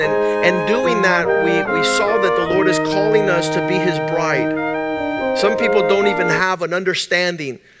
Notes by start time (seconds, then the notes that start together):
0.01 G#3 D#4 C5 G#5
0.83 F3 F4
1.06 D5
1.22 G3 A#3 D#5 G5
1.46 D5
1.65 G#3 C4 C5 F5
2.06 A#3 F4 A#4 D5
2.45 D#3 D#4 D#5
2.91 G5
4.34 D#4
4.56 F5
4.74 G5
4.97 D4
5.19 C4 C5
5.38 A#3
5.57 G#3 F5
5.99 A#3 D4 A#4
6.21 G#4